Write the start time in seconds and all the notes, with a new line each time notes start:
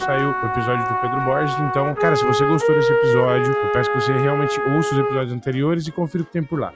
0.00 F#4
1.96 G#4
2.60 A#4
3.26 G#4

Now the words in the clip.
Saiu o episódio do Pedro Borges, então, cara, se você gostou desse episódio, eu peço que você realmente ouça os episódios anteriores e confira o que tem por lá.